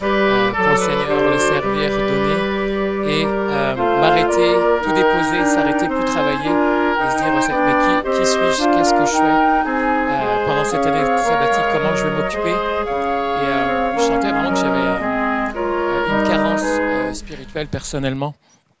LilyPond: <<
  \new Staff \with { instrumentName = "flute" } { \time 4/4 \tempo 4 = 112 d''1~ | d''2. f''4 | d''4 g''2 gis''4~ | gis''4 g''2 dis''4 |
f''4 g''4 gis''2 | f''2 dis''2 | f''2. dis''4~ | dis''4 cis''4 dis''4 b'4 | }
  \new Staff \with { instrumentName = "oboe" } { \time 4/4 b'4 a'8 b'8 c''4 b'4~ | b'2 ais'4 c''4 | ais'2. c''4 | ais'4. c''8 d''4 c''4~ |
c''8 ais'4. gis'4 c''4 | cis''2. c''4 | cis''2~ cis''8 gis'8 ais'4 | gis'4 ais'2 gis'4 | }
  \new Staff \with { instrumentName = "clarinet" } { \time 4/4 g'4 a'4 g'8 fis'8 g'4~ | g'2. f'4~ | f'4 dis'2. | f'4 dis'4 d'4 g'4 |
f'4 dis'2 gis'4~ | gis'4 ais'2 gis'4~ | gis'2 cis'2 | c'4 f'4 dis'2 | }
  \new Staff \with { instrumentName = "bassoon" } { \time 4/4 g4 fis4 d4 g4~ | g2. a4 | ais4 dis4 d'4 c'4 | d'4 dis'4 b4 c'4 |
d'4 dis'4 c'4 gis4 | cis'8 c'8 ais8 gis8 fis4 gis4 | cis4 cis'8 c'8 ais8 gis8 fis4 | gis2 g4 gis4 | }
>>